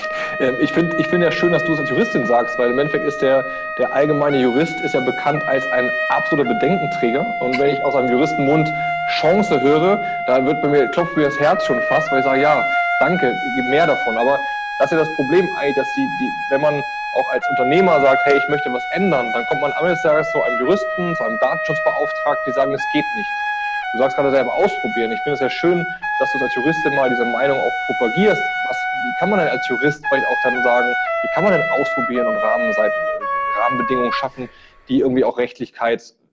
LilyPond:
\new Staff \with { instrumentName = "trumpet" } { \time 4/4 \tempo 4 = 56 dis''1 | fis''4 dis''4 f''2~ | f''2~ f''16 cis''8 dis''8 f''8.~ | f''16 fis''4 gis''2~ gis''8.~ |
gis''16 f''4 fis''4. e''8 dis''8.~ | dis''4~ dis''16 gis''4 fis''4.~ fis''16~ | fis''16 gis''4 fis''2~ fis''8. | gis''8 fis''8 e''4 dis''4 cis''4 | }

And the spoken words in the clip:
Ähm, Ich finde ich find ja schön, dass du es als Juristin sagst, weil im Endeffekt ist der, der allgemeine Jurist ist ja bekannt als ein absoluter Bedenkenträger. Und wenn ich aus einem Juristenmund Chance höre, da wird bei mir, klopft mir das Herz schon fast, weil ich sage, ja, danke, mehr davon. Aber das ist ja das Problem dass die, die, wenn man auch als Unternehmer sagt, hey, ich möchte was ändern, dann kommt man am Ende des Tages zu einem Juristen, zu einem Datenschutzbeauftragten, die sagen, es geht nicht. Du sagst gerade selber ausprobieren. Ich finde es ja schön, dass du als Juristin mal diese Meinung auch propagierst. Was, wie kann man denn als Jurist vielleicht auch dann sagen, wie kann man denn ausprobieren und Rahmenseiten, äh, Rahmenbedingungen schaffen, die irgendwie auch Rechtlichkeit,